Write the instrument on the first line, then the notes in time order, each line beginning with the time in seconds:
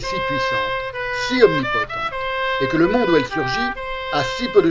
oboe
0.02 C5
0.93 B4
1.40 C5
1.62 D5
1.88 E5
2.11 C5
2.82 B4
3.29 G4
3.75 C5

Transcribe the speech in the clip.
si puissante, si omnipotente, et que le monde où elle surgit a si peu de